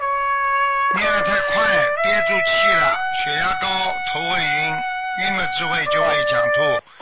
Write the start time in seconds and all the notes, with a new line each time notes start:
0.00 C#5
1.00 D5
1.97 E5
2.93 F#5
5.85 D5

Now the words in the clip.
念得太快，憋住气了，血压高，头会晕，晕了之后就会想吐，